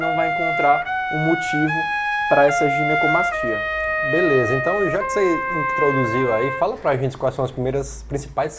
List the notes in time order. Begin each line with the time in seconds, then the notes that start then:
0.00 F5
0.85 F#5
1.67 G#5
2.48 F5
3.31 D#5
5.00 C5